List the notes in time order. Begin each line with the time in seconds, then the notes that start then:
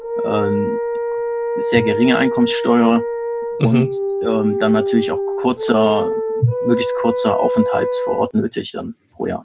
0.00 A#4
3.75 G4
5.56 A4
6.47 B4